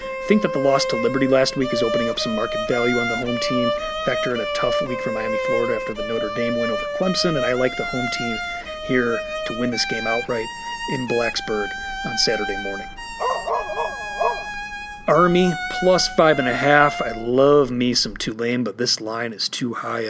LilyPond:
\new Staff \with { instrumentName = "violin" } { \time 4/4 \tempo 4 = 111 c''2. d''4 | dis''4 f''4 d''4 dis''4 | d''4 c''2 d''4~ | d''4 dis''4 f''2 |
dis''2 g''4 ais''4~ | ais''8 gis''8 g''2. | ais''4 gis''2. | fis''2 f''2 | }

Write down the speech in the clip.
think that the loss to Liberty last week is opening up some market value on the home team. Factor in a tough week for Miami, Florida after the Notre Dame win over Clemson, and I like the home team here to win this game outright in Blacksburg on Saturday morning. Army plus five and a half. I love me some Tulane, but this line is too high.